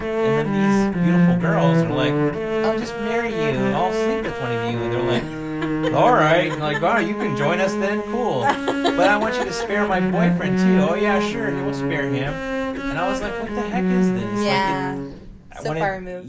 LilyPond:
\new Staff \with { instrumentName = "cello" } { \time 4/4 \tempo 4 = 127 a4 g4 f4 e4 | d4 a4 ais4 a8 g8 | a4 ais4 ais,4 dis4~ | dis2 gis2~ |
gis2 cis'4. b8 | ais8 gis8 fis8 f8 fis4 gis4 | cis2 c'4 cis'8 c'8 | ais8 gis8 fis4 gis4 cis4 | }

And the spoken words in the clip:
and then these beautiful girls are like, "I'll just marry you. I'll sleep with one of you," and they're like, "All right, like, oh, you can join us then, cool." But I want you to spare my boyfriend too. Oh yeah, sure, he will spare him. And I was like, "What the heck is this?" Like, it- Yeah. so when far it, removed.